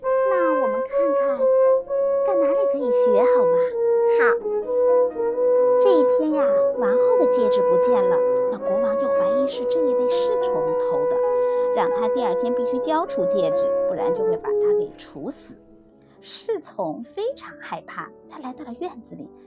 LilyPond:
\new Staff \with { instrumentName = "horn" } { \time 4/4 \tempo 4 = 129 c''2 cis''4 c''4 | cis''2 b'2 | ais'4. gis'8 b'4 ais'8 b'8~ | b'4. cis''4 b'4.~ |
b'2~ b'8 cis''4.~ | cis''8 b'2.~ b'8~ | b'1 | cis''2 b'8 a'8 gis'4 | }